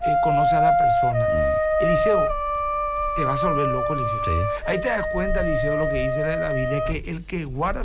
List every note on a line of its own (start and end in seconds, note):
0.00 1.13 F5
1.13 2.28 D#5
2.28 4.59 D5
4.61 6.92 D#5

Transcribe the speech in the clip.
conoces a la persona. Eliseo, te vas a volver loco, Eliseo. Sí. Ahí te das cuenta, Eliseo, lo que dice la, la Biblia, que el que guarda